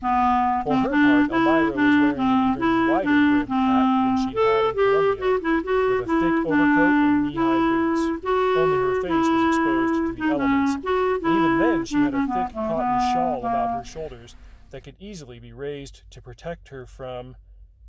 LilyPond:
\new Staff \with { instrumentName = "clarinet" } { \time 4/4 \tempo 4 = 139 b4. c'8 d'4 e'4 | d'4 c'4 e'4 d'4 | c'2 a'4 g'4 | fis'8 e'8 fis'4 e'4 d'4~ |
d'4 e'2 fis'4~ | fis'4 e'2~ e'8 dis'8 | cis'4 fis'4 e'4. d'8 | cis'8 b8 a8 b4. ais4 | }